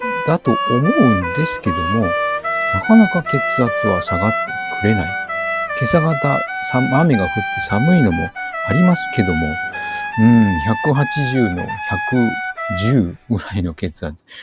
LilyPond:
\new Staff \with { instrumentName = "trumpet" } { \time 4/4 \tempo 4 = 148 b'4 cis''4 d''4 b'4 | cis''4 d''4 e''4 fis''4 | e''4 d''4 e''4 fis''4~ | fis''4 e''4 d''4 e''4 |
fis''4. g''4. fis''4 | g''8 fis''8 e''4 fis''2 | gis''4 a''2 gis''4 | fis''8 gis''16 a''16 gis''4 fis''4 e''4 | }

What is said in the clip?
だと思うんですけども、なかなか血圧は下がってくれない。今朝方、雨が降って寒いのもありますけども、うん、180の100、10ぐらいの血圧。